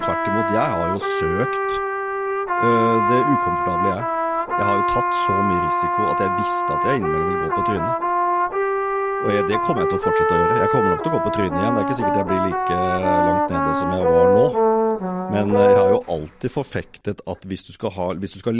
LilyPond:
\new Staff \with { instrumentName = "trombone" } { \time 4/4 \tempo 4 = 120 e'2 g'2~ | g'4 f'2. | e'4 f'2.~ | f'2 g'4 f'8 e'8 |
f'4 g'2 f'8 g'8 | a'2 e'4 cis'4 | d'8 e'8 fis'4 d'4 cis'4 | b4 a4 fis4 b4 | }